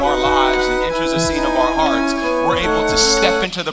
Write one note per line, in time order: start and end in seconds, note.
0.00 0.90 D#4
0.00 0.86 F#4
0.00 1.74 B4
0.00 0.88 F#5
0.89 2.60 E4
0.89 1.33 E4
0.89 2.60 G#5
1.34 1.76 D#4
1.76 2.19 C#4
1.76 3.45 C#5
2.21 2.61 B3
2.60 3.45 A3
2.60 3.00 D#4
2.60 3.45 F#5
3.00 3.43 C#4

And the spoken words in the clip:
our lives and enters the scene of our hearts, we're able to step into the